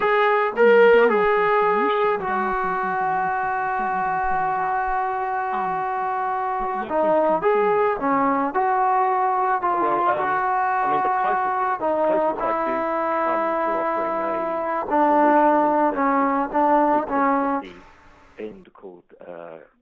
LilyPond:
\new Staff \with { instrumentName = "trombone" } { \time 4/4 \tempo 4 = 109 gis'4 ais'4 gis'2 | fis'1~ | fis'1~ | fis'8 dis'4 gis'4 cis'4 fis'8~ |
fis'4. f'4 fis'4.~ | fis'4. dis'4 e'4.~ | e'2. d'4~ | d'4 cis'4 d'4 cis'4 | }